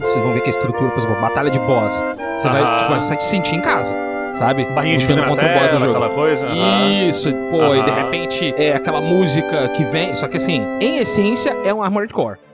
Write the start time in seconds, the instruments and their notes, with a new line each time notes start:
0.00 tuba A3, horn F4, saxophone C5, trumpet F5
0.71 tuba A#3, saxophone A#4, trumpet D5
1.43 tuba C4, horn D#4, saxophone C5, trumpet F5
2.16 tuba C#4, horn E4, saxophone A#4, trumpet G5
2.51 saxophone A4
2.89 horn D4, tuba D4, trumpet F5
3.62 tuba B3, saxophone G4
4.32 tuba C4, horn C4, trumpet E5
5.08 tuba B3
5.76 tuba A3, saxophone A4, trumpet F5
6.48 tuba B3, horn D4, saxophone G4
7.21 horn C4, tuba C4, trumpet E5
8.84 tuba B3, horn D4, trumpet G5
9.92 trumpet F5
10.30 horn C4, tuba C4, trumpet E5
11.01 tuba G#3, horn B3, saxophone B4